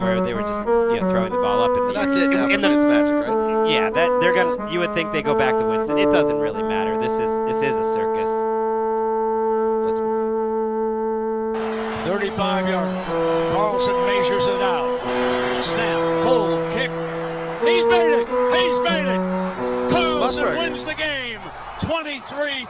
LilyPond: \new Staff \with { instrumentName = "bassoon" } { \time 4/4 \tempo 4 = 92 fis8 gis8 ais8 fis8 b4 cis'4 | d'4 a4 b4 gis4 | a4 d4 a2~ | a1~ |
a2. fis4 | e4 b2 b,4 | e2. ais4 | b4 fis4 b,2 | }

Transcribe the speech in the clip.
where they were just you know throwing the ball up in the And that's it air. now And for the- Fitzmagic, right? Yeah, that they're gonna. You would think they go back to Winston. It doesn't really matter. This is this is a circus. Let's move on. 35 yarder. Carlson measures it out. Snap, pull, kick. He's made it. He's made it. Carlson wins the game 23